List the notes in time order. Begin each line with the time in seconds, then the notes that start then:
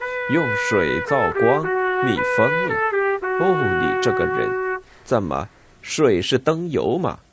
0.00 B4
1.07 A4
1.35 G4
1.63 F#4
2.16 B4
2.69 A4
2.92 G4
3.22 F#4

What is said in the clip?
：“用水造光，你疯了！哦，你这个人，怎么水是灯油吗？